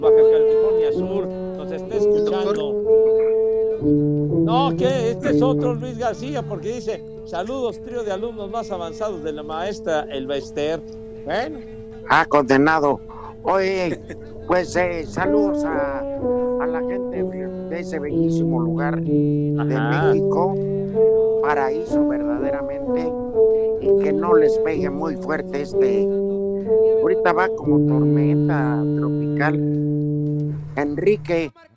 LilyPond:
\new Staff \with { instrumentName = "tuba" } { \time 4/4 \tempo 4 = 63 a4 fis4 gis4 a4 | d8 e8 fis8 d8 a2~ | a1~ | a1 |
d'8 cis'8 b4 fis4 e4 | d4 g4 a4 d'8 cis'8 | b8 a8 g8 a8 fis4 g4 | a4 d2. | }